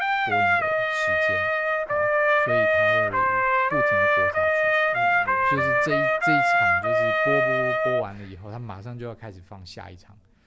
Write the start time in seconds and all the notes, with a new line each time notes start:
0.00 G5
0.31 F5
0.61 D#5
1.89 D5
2.47 D#5
3.12 C5
3.70 D5
4.33 D#5
4.94 F5
5.26 C5
5.56 D5
5.89 D#5
6.21 F5
6.83 D#5